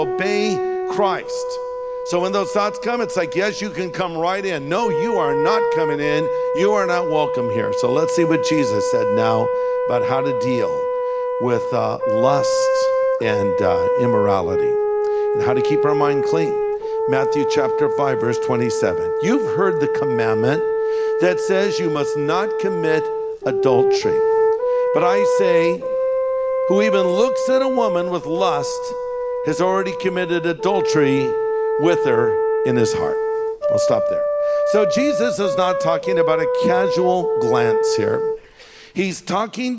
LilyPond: \new Staff \with { instrumentName = "horn" } { \time 4/4 \tempo 4 = 50 fis'4 b'2. | ais'4 b'2.~ | b'2 c''4 b'4 | gis'2 a'2~ |
a'2.~ a'8 g'8 | a'8 b'4 c''2 b'8~ | b'4. a'2~ a'8 | d''4. cis''8 b'4 a'4 | }